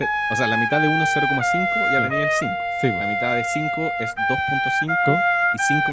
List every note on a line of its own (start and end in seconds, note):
0.00 0.70 G#5
0.70 1.40 G5
1.40 2.09 F5
2.10 2.41 D#5
2.41 4.16 F5
4.16 4.86 G5
4.87 5.57 F5
5.58 5.91 G5